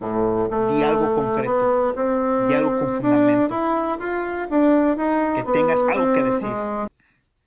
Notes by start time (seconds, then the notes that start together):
0.00 A2
0.50 A3
1.44 B3
1.95 C4
3.01 D4
3.49 E4
3.99 F4
4.50 D4
4.96 D#4
5.45 B3
5.94 C4
6.40 G#3